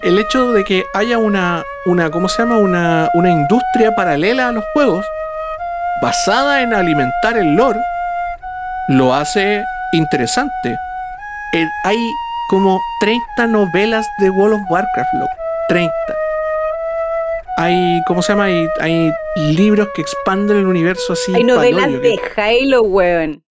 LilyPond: \new Staff \with { instrumentName = "flute" } { \time 4/4 \tempo 4 = 86 dis''4 cis''2 dis''4 | f''4 fis''8 f''8 dis''2 | f''1 | fis''1 |
gis''4 ais''2 gis''4~ | gis''4 fis''4 e''4 dis''4 | e''4 fis''4 dis''4 e''8 dis''8 | cis''2 b'2 | }